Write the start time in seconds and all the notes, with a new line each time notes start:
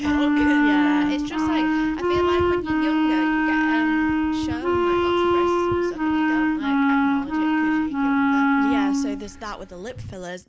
0.00 D4
1.30 D#4
1.98 F4
2.62 D#4
4.61 F4
5.94 D#4
6.58 C#4
7.26 D#4
7.89 C#4